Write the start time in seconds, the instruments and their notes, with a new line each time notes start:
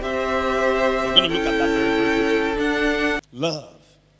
0.00 cello C4, viola G4, violin C5 E5
1.28 cello C#4, viola E4, violin A4 G5
2.55 viola D4, cello D4, violin F#5